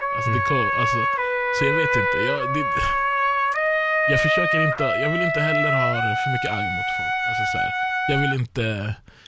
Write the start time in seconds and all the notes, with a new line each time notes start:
0.00 C#5
1.17 B4
2.38 C#5
3.53 D#5
4.79 E5
5.93 F#5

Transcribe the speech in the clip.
Alltså, mm. det kom, alltså, så jag vet inte. Jag, det, jag försöker inte, jag vill inte heller ha för mycket agg mot folk. Alltså, så här, jag vill inte,